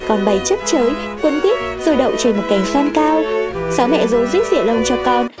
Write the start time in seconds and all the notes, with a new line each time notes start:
0.00 B3 F#4 B4 D#5
0.57 G#3 G#4 E5
1.17 A#3 F#4 C#5 F#5
1.48 E5
1.77 B3 B4 D#5
2.05 A3
2.33 G#3 E4 E5
2.92 A3 A4 C#5
3.24 F#4
3.52 E3 G4 B4
3.82 F#3 A4
4.11 G3 B4 E5
4.39 A3
4.70 B3 F#4 D5